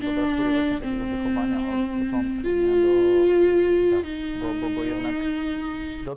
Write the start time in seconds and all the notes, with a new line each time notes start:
0.00 D4
0.81 C4
2.44 F4
4.03 D#4